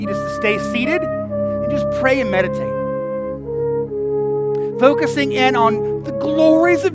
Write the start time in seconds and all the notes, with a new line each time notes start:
0.02 D5
0.83 D#5
1.29 D5
2.12 C5
3.44 A#4
3.87 G#4
4.71 A#4
5.14 G#4
6.02 C#5